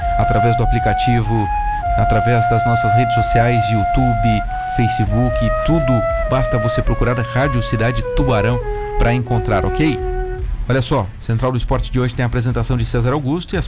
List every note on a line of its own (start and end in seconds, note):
0.00 0.59 F5
0.60 1.19 F#5
1.23 1.81 G#5
1.81 4.46 F5
4.46 5.05 F#5
5.08 5.66 D#5
5.66 6.23 E5
6.23 6.83 D#5
6.85 8.01 C#5
8.01 8.60 B4
8.60 9.20 G#4
9.24 10.43 F#4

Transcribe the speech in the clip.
através do aplicativo através das nossas redes sociais, YouTube, Facebook, tudo. Basta você procurar Rádio Cidade Tubarão para encontrar, ok? Olha só, Central do Esporte de hoje tem a apresentação de César Augusto e as